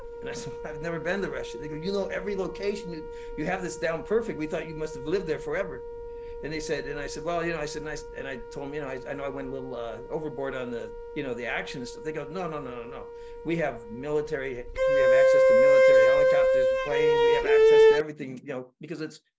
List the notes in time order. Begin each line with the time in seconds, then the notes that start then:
0.00 A#4
14.76 C5
16.89 A#4
17.46 A4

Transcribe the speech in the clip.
And I said, I've never been to Russia. They go, you know every location. You, you have this down perfect. We thought you must have lived there forever. And they said, and I said, well, you know, I said, and I, and I told them, you know, I, I know I went a little uh, overboard on the, you know, the action and stuff. They go, no, no, no, no, no. We have military, we have access to military helicopters, planes. We have access to everything, you know, because it's